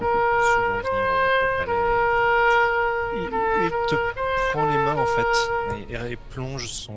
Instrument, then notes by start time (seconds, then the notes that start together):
oboe
0.00 A#4
0.83 C5
1.67 A#4
3.31 A4
3.70 A#4
4.16 C5
4.55 A4
4.95 A#4